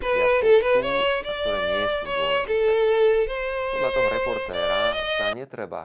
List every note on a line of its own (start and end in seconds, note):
0.02 0.42 B4
0.42 0.61 A4
0.61 0.82 B4
0.82 1.23 C#5
1.23 2.05 D5
2.05 2.46 C#5
2.47 3.27 A4
3.27 4.50 C5
4.53 4.92 D5
4.92 5.33 D#5